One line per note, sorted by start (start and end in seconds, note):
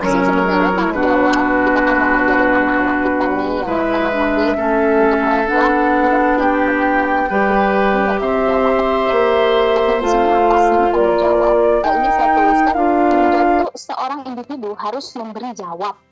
0.00 0.91 F#3
0.00 0.45 C#4
0.00 0.92 A#4
0.00 0.92 C#5
0.48 0.70 D4
0.73 0.94 E4
0.92 3.65 B2
0.92 3.64 D4
0.92 3.65 F#4
0.92 3.65 B4
3.64 4.57 G#3
3.64 4.09 E4
3.64 4.56 B4
3.64 5.47 E5
4.11 4.56 D4
4.56 5.48 A3
4.56 5.46 C#4
4.56 6.38 A4
5.46 7.29 B3
5.46 7.28 D4
5.46 6.38 F#5
6.38 7.29 G4
6.38 8.19 G5
7.29 8.20 G3
7.29 10.00 G4
7.29 8.20 B4
8.19 9.11 C4
8.19 10.93 C5
8.19 10.01 E5
9.11 10.00 A#3
10.00 10.91 A3
10.00 11.82 F4
10.00 10.94 F5
10.91 11.82 A#3
10.91 13.65 A#4
10.91 11.83 D5
11.83 12.74 D#4
11.83 12.76 D#4
11.83 12.73 G5
12.73 13.65 D4
12.73 13.65 F4
12.73 13.64 F5